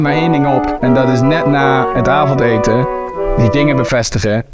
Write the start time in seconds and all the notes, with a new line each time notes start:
0.00 B3 D4 F#4 F#5
0.39 D4 G#4
0.77 C#4 G4 A#4 E5
1.17 B3 B4
1.54 A#3 F#4 C#5 F#5
1.92 F#3 E5
2.33 B3 B4 D5
2.70 C#5
3.12 E3 G4 D5
3.51 E4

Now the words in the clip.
maar één ding op. En dat is net na het avondeten. Die dingen bevestigen.